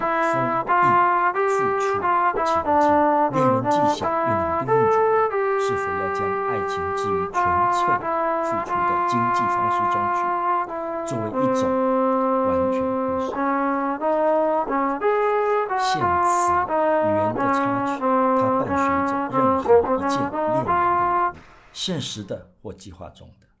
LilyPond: \new Staff \with { instrumentName = "trombone" } { \time 4/4 \tempo 4 = 90 e'4 f'4 g'4 f'8 e'8 | d'4 c'8 d'8 e'4 a'4 | g'2. f'4 | e'4 f'2. |
e'4 c'2. | cis'4 dis'4 cis'8 gis'4 fis'8 | f'4 dis'4 cis'4 c'4 | cis'4 c'8 ais16 c'16 cis'8 dis'8 f'4 | }